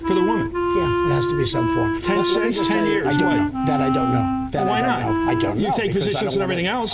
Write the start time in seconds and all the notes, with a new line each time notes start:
0.00 E4
0.51 F4
1.49 E4
2.01 F4
2.53 E4
3.02 D4
3.50 C4
4.51 B3
5.03 E4